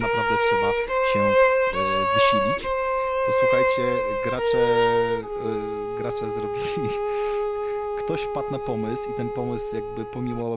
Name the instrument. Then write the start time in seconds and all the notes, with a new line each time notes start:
violin
0.00 A#4
0.88 C5
1.73 C#5
2.62 C5
4.36 A#4
5.21 G#4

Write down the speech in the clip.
naprawdę trzeba się wysilić to słuchajcie, gracze, gracze zrobili ktoś wpadł na pomysł i ten pomysł jakby pomimo